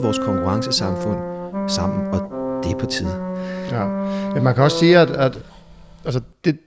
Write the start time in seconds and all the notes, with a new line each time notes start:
0.00 C4
0.76 F3
1.51 G3
2.29 C3
3.02 F#3
3.77 G3
4.55 E3